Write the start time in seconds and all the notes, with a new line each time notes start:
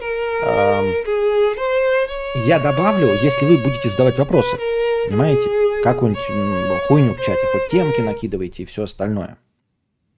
0.00 A#4
1.04 G#4
1.57 C5
2.07 C#5
4.32 B4
4.58 A#4
5.10 G#4
6.13 C#5
7.17 C5
7.69 A#4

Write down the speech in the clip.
Я добавлю, если вы будете задавать вопросы, понимаете? Какую-нибудь хуйню в чате, хоть темки накидывайте и все остальное.